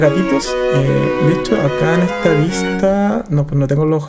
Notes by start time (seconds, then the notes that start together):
0.00 C#4 E4 G#4 C#5
0.26 A#4
0.44 B3 F#4 B4 D#5
0.84 B2 D#4 F#4 B4
1.46 E4 C#5
1.63 B3 F#4 B4 D#5
1.86 A#3
2.06 G#3 G#4 F5
2.47 F#3 C#4 A#4 F#5